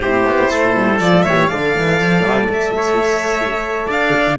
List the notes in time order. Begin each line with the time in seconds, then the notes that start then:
0.01 C4 E4 G4 C5
0.25 B3
0.50 A3 A4
0.75 G3
0.99 F3 F4 D5
1.22 E3 G4 C#5 E5
1.46 D3 A4 D5 F5
1.77 E3
2.00 F3
2.23 G3
2.49 A3 E5
2.76 C#5
3.86 D4 D5 F5